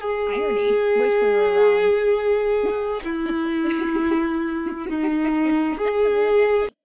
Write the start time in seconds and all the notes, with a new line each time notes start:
0.00 G#4
3.04 E4
4.88 D#4
5.77 G#4